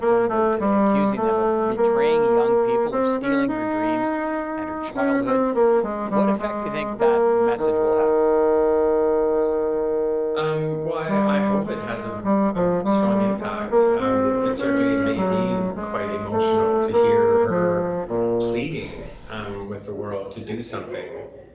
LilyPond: \new Staff \with { instrumentName = "bassoon" } { \time 4/4 \tempo 4 = 103 ais8 a8 g4 a4 ais4~ | ais4 c'8 cis'8 dis'2~ | dis'8 cis'8 c'8 ais8 gis8 g8 gis4 | ais4 dis2.~ |
dis2. g4 | gis4 g8 f8 g4 gis8 ais8 | c'4 cis'4 fis4 gis4 | a4 ais4 f4 ais,4 | }